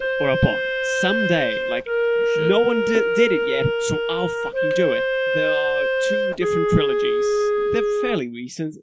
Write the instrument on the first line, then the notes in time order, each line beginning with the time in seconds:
clarinet
0.00 C5
1.85 A#4
4.52 C5
6.39 G#4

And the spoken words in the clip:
or a book someday. Like, no one di- did it yet, so I'll fucking do it. There are two different trilogies. They're fairly recent.